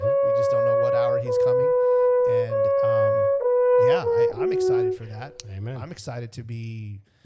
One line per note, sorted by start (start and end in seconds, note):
0.00 1.24 C#5
1.25 2.48 B4
2.48 3.40 C#5
3.40 4.02 B4
4.02 4.33 A#4
4.36 4.98 F#4